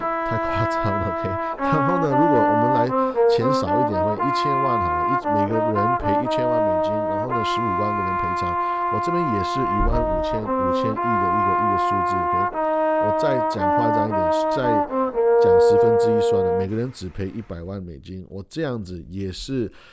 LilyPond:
\new Staff \with { instrumentName = "trombone" } { \time 4/4 \tempo 4 = 115 e'2. cis'4 | d'4. c'8 ais8 c'8 d'8 dis'8 | f'2 d'8 dis'8 f'8 d'8 | dis'2 f'2~ |
f'2. dis'4 | c'4 f'2. | dis'2 d'4 dis'4 | d'8 c'8 ais2. | }